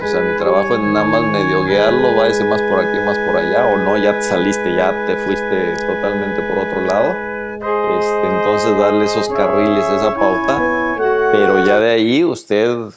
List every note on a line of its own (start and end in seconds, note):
0.00 0.40 G#3
0.00 7.61 D#4
0.00 0.40 B4
0.00 7.60 G#5
0.40 0.83 G3
0.40 1.67 C#5
0.83 1.67 D#3
1.68 9.29 G#3
1.68 7.60 B4
7.60 10.12 G#4
7.60 9.29 C5
7.60 9.29 D#5
9.29 10.55 C#4
9.29 11.81 C#5
9.29 10.15 E5
10.12 10.97 E4
10.12 10.98 G#5
10.56 10.95 B3
10.95 11.80 A3
10.95 11.81 F#4
10.95 11.81 F#5